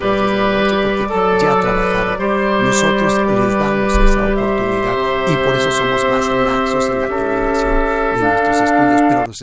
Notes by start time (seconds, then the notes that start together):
0.00 G3 G4 B4 D5
1.08 F#3 A4
1.63 B4
2.18 G3 G4 C5
3.27 B4
4.35 C5 E5
4.93 C3
5.99 C4
7.08 C#4 A4
8.19 D4 F5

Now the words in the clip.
a las 10 de la noche porque ya trabajaron nosotros les damos esa oportunidad y por eso somos más laxos en la terminación de nuestros estudios, pero los